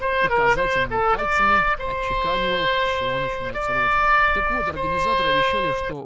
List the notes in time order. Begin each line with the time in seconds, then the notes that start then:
0.00 C5
0.29 A#4
0.56 C5
0.90 A4
1.17 D5
1.78 C5
3.53 D5
4.75 C5